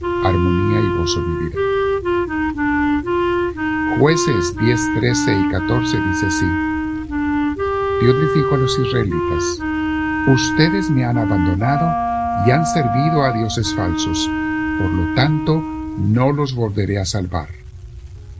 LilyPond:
\new Staff \with { instrumentName = "clarinet" } { \time 4/4 \tempo 4 = 119 f'2. g'4 | f'8 dis'8 d'4 f'4 dis'4 | f'4 dis'4 d'4 dis'4~ | dis'2 d'4 g'4~ |
g'2 f'4 dis'4~ | dis'2 d'4 ais4~ | ais2. dis'4~ | dis'1 | }